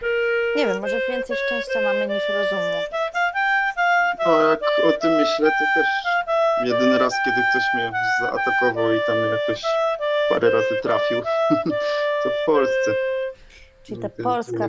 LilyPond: \new Staff \with { instrumentName = "clarinet" } { \time 4/4 \tempo 4 = 144 ais'2 c''4 cis''4 | c''4 d''2 e''8 f''8 | g''4 f''4 e''4 d''4 | e''4 g''4. f''8 e''4 |
d''4 g''2 fis''4 | g''4 d''2 e''4 | d''4 c''4 d''4 e''4 | d''2 c''2 | }